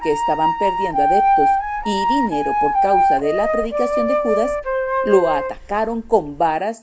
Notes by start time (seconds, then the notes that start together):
0.00 A#5
0.91 G5
1.59 G#5
1.82 A#5
2.30 G#5
2.74 G5
3.21 D#5
3.70 D5
4.64 C5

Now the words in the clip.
que estaban perdiendo adeptos y dinero por causa de la predicación de Judas, lo atacaron con varas